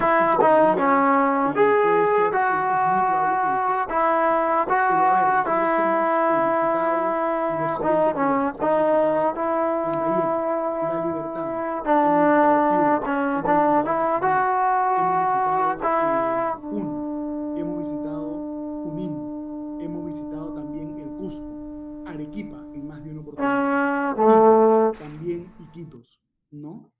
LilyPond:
\new Staff \with { instrumentName = "trombone" } { \time 4/4 \tempo 4 = 77 e'8 dis'8 cis'4 gis'4 fis'4~ | fis'4 e'4 fis'4 e'4~ | e'2 dis'8 cis'8 dis'4 | e'2.~ e'16 d'8.~ |
d'8. cis'8 d'8 e'8 fis'4.~ fis'16~ | fis'16 e'4 d'2~ d'8.~ | d'1~ | d'2 cis'4 a4 | }